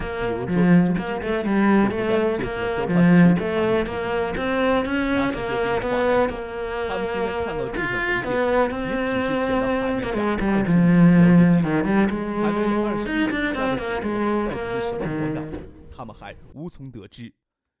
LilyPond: \new Staff \with { instrumentName = "cello" } { \time 4/4 \tempo 4 = 124 ais4 f4 ais8 a8 g4 | a4 ais4 f4 a4 | ais4 c'4 cis'4 ais4 | b4 ais2. |
f'4 b4 c'2~ | c'8. ais16 gis8 g8 f2 | dis8 g8 gis2 dis'8 d'8 | c'8 ais8 gis4 ais4 dis4 | }